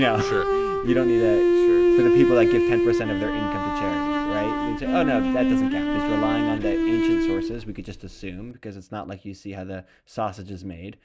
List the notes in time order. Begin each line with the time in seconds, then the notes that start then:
0.00 G4
0.86 F4
3.04 D4
4.84 C4
5.70 D4
6.63 E4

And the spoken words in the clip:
know, Sure. you don't need to Sure. for the people that give 10% of their income to charity, right? They'd say, oh, no, that doesn't count. It's relying on the ancient sources. We could just assume because it's not like you see how the sausage is made